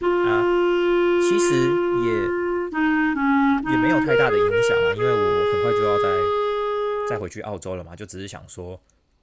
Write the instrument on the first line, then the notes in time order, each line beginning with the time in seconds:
clarinet
0.01 F4
2.72 D#4
3.15 C#4
3.62 D#4
4.06 A#4
4.28 G#4
4.50 A#4
4.96 G#4